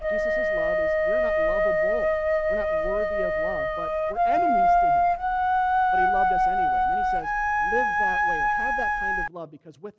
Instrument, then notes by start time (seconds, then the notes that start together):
flute
0.00 D#5
4.13 F5
5.16 F#5
7.21 G#5